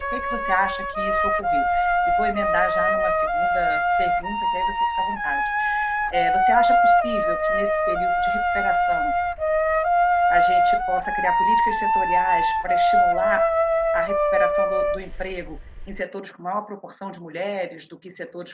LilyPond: \new Staff \with { instrumentName = "flute" } { \time 4/4 \tempo 4 = 128 cis''2 dis''4 f''4~ | f''4 dis''2 f''4~ | f''4 ais''2 gis''4~ | gis''4 fis''4 f''4 dis''4~ |
dis''4 f''2. | dis''4 f''2 fis''8 gis''8 | ais''4 a''2 f''4 | e''2 d''2 | }